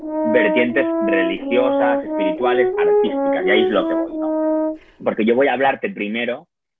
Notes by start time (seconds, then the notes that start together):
0.00 D#4
0.68 E4
1.39 C#4
2.03 D#4
2.39 F#4
2.73 G#4
3.07 C#4
3.39 F#4
3.74 E4
4.09 D#4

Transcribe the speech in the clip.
vertientes religiosas, espirituales, artísticas. Y ahí es lo que voy, ¿no? Porque yo voy a hablarte primero